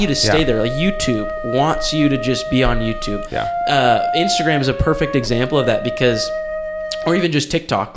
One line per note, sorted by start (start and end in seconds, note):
0.00 3.30 D#5
3.30 4.60 F5
4.60 5.26 C#5
5.27 7.25 D#5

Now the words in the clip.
you to stay Yeah. there like YouTube wants you to just be on YouTube Yeah. uh, Instagram is a perfect example of that because, or even just TikTok.